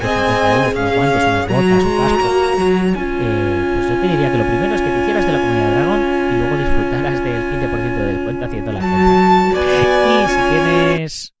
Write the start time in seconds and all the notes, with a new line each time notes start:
0.00 C4 G#4 D#5 G#5
0.72 C#4 C#5 F5
1.48 F#3 F#4 A#5
1.83 G#3
2.20 A#3
2.57 F#3
2.94 C#4 F4 G#5
8.77 F#3 F#4 A5
9.52 B3 D5 G#5
10.25 C#4 F4 C#5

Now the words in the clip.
de 50 euros, unos guantes, unas botas, un casco, eh, pues yo te diría que lo primero es que te hicieras de la comunidad Dragon y luego disfrutaras del 15% de descuento haciendo la compra. Y si tienes